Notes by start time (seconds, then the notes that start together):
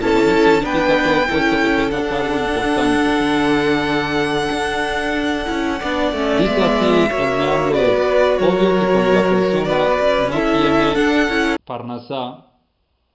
0.00 C#4 E4 A4 A5
0.61 B3 D4 B4 G5
1.27 C#4 E4 A4
1.91 D4 F#5
3.20 D3
4.51 D4
5.45 C#4 E4
5.79 B3 D4 D5
6.12 A3 C#4
6.45 G#3 B3 E5
7.09 A#3 F#4 C#5
7.73 B3 B4 D5
8.37 F#3 A#4 C#5
9.64 B3 B4 D5
9.99 C#4
10.31 E4 A4 E5
10.94 D4 F#5
11.28 C#4 E4